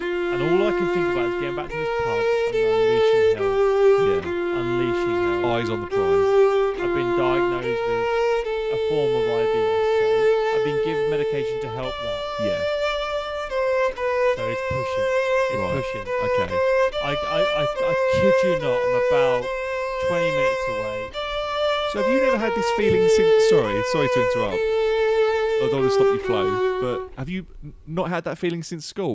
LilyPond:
\new Staff \with { instrumentName = "violin" } { \time 4/4 \tempo 4 = 71 f'2 ais'4 a'4 | g'4 f'2 g'4 | f'4 ais'4 a'2~ | a'2 d''2 |
c''8 b'8 c''2 b'8 c''8 | d''4 c''4 b'4 c''4~ | c''4 d''4 c''8 ais'8 a'4 | b'4 a'4. g'8 fis'4 | }